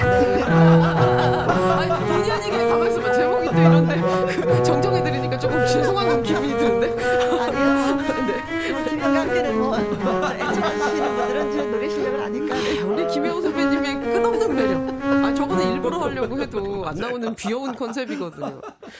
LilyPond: \new Staff \with { instrumentName = "double bass" } { \time 4/4 \tempo 4 = 120 b4 e4 b,4 fis4 | gis4 ais4 b4 e4 | fis4 b,2 b4 | ais8 gis8 ais4 b4 cis'4 |
dis'4 e'8 dis'8 cis'8 b8 a8 gis8 | fis4 gis2.~ | gis2. cis'4 | ais4 c'4 cis'4 fis4 | }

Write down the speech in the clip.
네. 아니, 본의 아니게 가만히 있어 봐. 제목이 또 이런데, 그 정정해 드리니까 조금 죄송한 기분이 드는데. 아니에요, 뭐. 네. 뭐, 김현과 함께를 뭐, 저 애청하시는 분들은 제 노래 실력을 아니까. 네. 우리 김혜우 선배님의 끝없는 매력. 아, 저거는 일부러 하려고 해도 안 나오는 귀여운 컨셉이거든요.